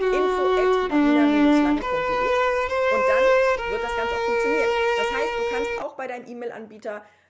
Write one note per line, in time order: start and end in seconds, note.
0.00 0.90 F#4
0.90 1.79 D4
1.82 2.69 B4
2.69 3.57 C5
3.57 5.80 A#4